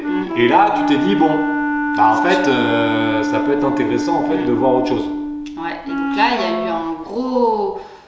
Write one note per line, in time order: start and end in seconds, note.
0.00 0.25 D4
0.25 0.70 E4
0.70 5.78 D4
5.84 6.32 C#4
6.32 6.82 A3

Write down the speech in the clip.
Mm. Et là, tu t'es dit, bon, bah en fait, euh, ça peut être intéressant en fait Mm. de voir autre chose. Ouais, et donc là, il y a eu un gros